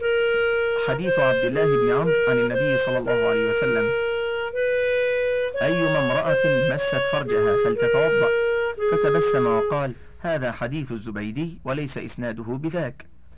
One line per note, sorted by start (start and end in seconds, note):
0.00 1.00 A#4
1.03 1.52 C5
1.52 2.02 G#4
2.02 2.51 A#4
2.51 3.01 C5
3.05 4.53 A#4
4.53 5.53 B4
5.53 6.25 C#5
6.25 6.75 C5
6.76 7.25 C#5
7.25 7.75 G#4
7.75 8.75 A#4
8.77 9.77 G#4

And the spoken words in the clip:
حديث عبد الله بن عمرو عن النبي صلى الله عليه وسلم. أيما امرأة مست فرجها فلتتوضأ فتبسم وقال هذا حديث الزبيدي وليس إسناده بذاك.